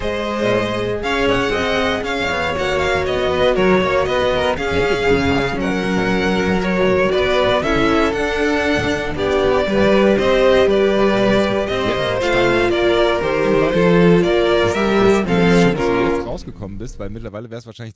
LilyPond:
<<
  \new Staff \with { instrumentName = "violin" } { \time 4/4 \tempo 4 = 118 dis''2 f''8 fis''4. | f''4 fis''8 f''8 dis''4 cis''4 | dis''4 f''2 fis''4~ | fis''4 cis''4 d''4 e''4 |
fis''2 d''2 | dis''4 d''2 dis''4 | f''4 d''4 c''2 | d''4 e''4 f''4 ais'4 | }
  \new Staff \with { instrumentName = "violin" } { \time 4/4 c''2 cis''4 dis''4 | cis''2~ cis''8 b'8 ais'8 cis''8 | b'8 ais'8 gis'2 ais'4~ | ais'2 b'4 a'4~ |
a'2 g'4 b'4 | c''4 b'2 c''4~ | c''4 ais'2 a'4 | ais'2 a'4 f'4 | }
  \new Staff \with { instrumentName = "viola" } { \time 4/4 gis'1~ | gis'4 fis'2.~ | fis'4 cis'2.~ | cis'4 fis'2 e'4 |
d'2. g'4~ | g'1 | f'2 g'4 f'4~ | f'4 g'4 c'4 cis'4 | }
  \new Staff \with { instrumentName = "cello" } { \time 4/4 gis2 cis'4 c'4 | cis'8 b8 ais4 b4 fis8 ais8 | b4 cis'4 cis4 fis4~ | fis2 b4 cis'4 |
d'2 b4 g4 | c'4 g2 c'8 ais8 | a4 ais4 dis4 f4 | ais4 g4 f4 ais4 | }
>>